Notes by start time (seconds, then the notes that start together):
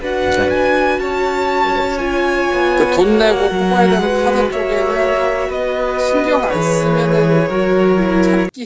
0.00 D4 F#4 B4 F#5
0.50 G#5
0.98 C#4 C#5 A5
1.97 F4 G#5
2.52 B3
3.00 A#3 F#4 F#5
3.49 F#3 A#4
4.00 G#3 B4
4.50 A#3 C#5 E5
5.49 B3 B4 D#5
6.49 E3 G#4 C#5
7.48 F#3 F#4 A#4
7.97 E4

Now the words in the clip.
인간이 아니야. 왜 저랬어? 그돈 내고 뽑아야 되는 카드 쪽에는 신경 안 쓰면은 찾기